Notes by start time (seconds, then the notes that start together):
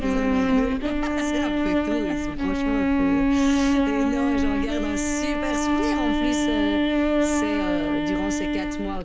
0.00 C4
0.81 D4
2.37 C#4
4.68 D4